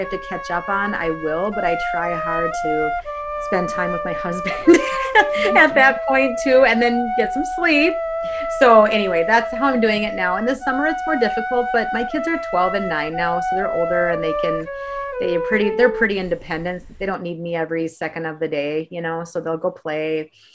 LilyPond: \new Staff \with { instrumentName = "flute" } { \time 4/4 \tempo 4 = 119 cis''2. f''4 | dis''4 f''4 d''2~ | d''4~ d''16 c''4 d''4 e''8.~ | e''4~ e''16 fis''2 e''8.~ |
e''1~ | e''4 fis''2. | e''2 fis''4 e''4 | d''4 cis''4 b'4 a'4 | }